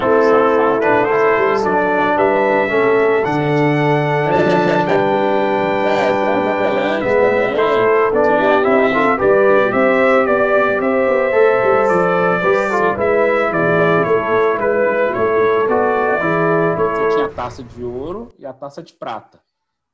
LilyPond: <<
  \new Staff \with { instrumentName = "trumpet" } { \time 4/4 \tempo 4 = 111 a'4. b'8 c''4 d''4 | e''2 fis''2 | a''4 g''2.~ | g''4 e''4 c''4 d''4 |
e''4 d''4 e''4 d''4 | e''2 d''2 | e''4 d''4 cis''4 b'4 | cis''4 d''2 cis''4 | }
  \new Staff \with { instrumentName = "horn" } { \time 4/4 e'2 a'2 | b'4 a'2.~ | a'4 b'2.~ | b'2 a'4. g'8~ |
g'8 a'8 b'4 c''4 d''4 | c''2. b'8 a'8 | b'4 gis'4 a'4 b'4 | a'2 gis'4 a'4 | }
  \new Staff \with { instrumentName = "trombone" } { \time 4/4 c'4. d'8 e'4 d'4~ | d'4 cis'4 d'2~ | d'1~ | d'4 b4 e'4 d'4 |
e'8 f'8 g'2.~ | g'4 a'2 g'8 f'8 | e'1~ | e'4 fis'4 e'2 | }
  \new Staff \with { instrumentName = "tuba" } { \time 4/4 a2~ a8 g8 fis4 | g4 a4 d2 | f4 g2.~ | g4 gis4 a4 b4 |
c'4 g4 c'4 b4 | c'8 b8 a8 g8 f4 g4 | gis4 e4 a4 gis4 | a4 b4 e4 a4 | }
>>